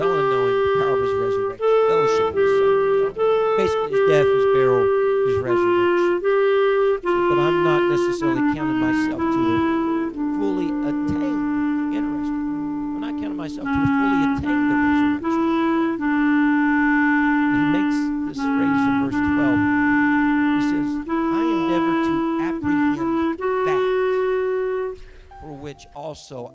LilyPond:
\new Staff \with { instrumentName = "clarinet" } { \time 4/4 \tempo 4 = 77 g'2 a'4 g'4 | a'4 g'2 f'4 | g'4 f'4. e'16 d'16 dis'8. e'16~ | e'4 d'2.~ |
d'4. cis'4 d'4 e'8~ | e'8 d'2. cis'8~ | cis'8 d'2~ d'8 e'4~ | e'4 d'8 e'8 fis'2 | }